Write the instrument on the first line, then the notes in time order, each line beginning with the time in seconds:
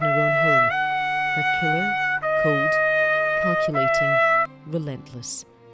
trumpet
0.00 E5
0.70 F#5
2.22 D#5
3.74 E5